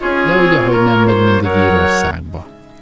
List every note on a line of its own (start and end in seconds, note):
0.00 0.35 C#4
0.00 1.43 F4
0.00 0.71 G#4
0.00 1.43 C#5
0.35 0.71 C4
0.71 1.42 A#3
0.71 1.07 A#4
1.07 1.42 C5
1.42 2.11 F#3
1.42 2.11 A#4
1.42 2.11 C#5
1.42 2.11 F#5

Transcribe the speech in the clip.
De ugye, hogy nem megy mindig Írországba.